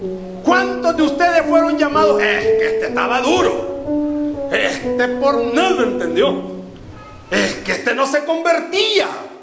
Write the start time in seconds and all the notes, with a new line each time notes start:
0.00 F#3
0.46 B3
0.97 C#4
1.43 D4
1.93 G#3
2.41 A3
2.88 B3
3.36 C#4
3.84 D4
4.33 C#4
4.83 B3
5.30 A#3
5.77 B3
6.22 F#3